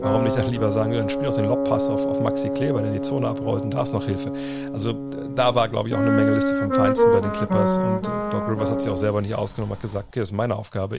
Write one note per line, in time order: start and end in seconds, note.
0.00 0.50 C3
0.50 5.86 C#3
5.90 6.68 C#4
6.68 6.95 C4
6.96 7.20 A#3
7.20 7.46 G#3
7.48 8.01 F#3
8.01 8.54 G#3
8.54 9.08 C#3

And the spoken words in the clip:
Warum nicht dann lieber sagen, dann spiel doch den Lobpass auf, auf Maxi Kleber, der in die Zone abrollt und da ist noch Hilfe. Also da war, glaube ich, auch eine Menge Liste vom Feinsten bei den Clippers und äh, Doc Rivers hat sich auch selber nicht ausgenommen, hat gesagt, okay, das ist meine Aufgabe,